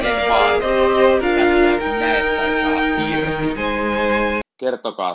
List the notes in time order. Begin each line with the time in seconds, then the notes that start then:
0.00 A#3 A#4 D5 F5
0.35 G#4
0.60 C4 G4 C5 D#5
1.19 D4 F4 A#4 F5
1.80 D#4 G5
2.97 D#3
3.55 G#3 C5 G#5